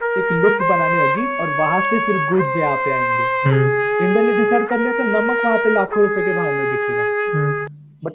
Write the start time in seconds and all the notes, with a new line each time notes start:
0.00 A#4
0.59 C5
1.16 C#5
2.39 C5
3.51 G#4
4.69 A#4
5.91 G#4